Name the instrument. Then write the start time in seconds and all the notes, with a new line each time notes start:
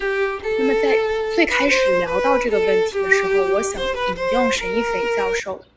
violin
0.00 G4
0.43 A4
1.49 B4
1.68 C5
2.06 B4
2.50 A4
2.92 G4
3.76 C5
3.95 B4
4.16 C5
4.59 A#4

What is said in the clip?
那么在最开始聊到这个问题的时候，我想引用沈一斐教授